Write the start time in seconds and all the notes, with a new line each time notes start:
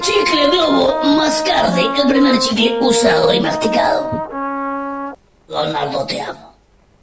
0.00 F4
0.86 D#4
1.70 C#4
2.12 C4
2.58 A#3
3.44 D#4
4.31 C#4